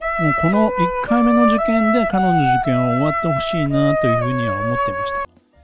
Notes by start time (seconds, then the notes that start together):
0.00 E5
0.52 B4
1.06 D5
1.58 E5
2.11 F#5
2.63 E5
3.70 D#5
4.21 C#5